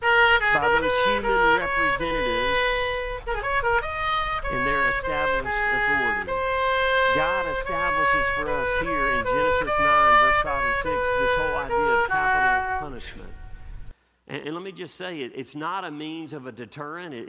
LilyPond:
\new Staff \with { instrumentName = "oboe" } { \time 4/4 \tempo 4 = 149 ais'4 gis'8 ais'8 b'4 ais'4 | cis''4 b'2. | ais'16 gis'16 cis''8 ais'8 dis''4. cis''4~ | cis''8 c''4 gis'2 c''8~ |
c''2. cis''4~ | cis''4 b'4 cis''4 b'4 | d''2 cis''4 b'4~ | b'4 ais'4 fis'2 | }